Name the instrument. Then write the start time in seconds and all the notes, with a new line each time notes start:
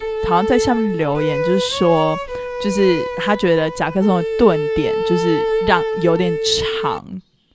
violin
0.00 A4
1.14 B4
1.70 C#5
2.27 B4
3.98 A4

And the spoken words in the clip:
好像在下面留言，就是说，就是他觉得夹克松的顿点就是让有点长，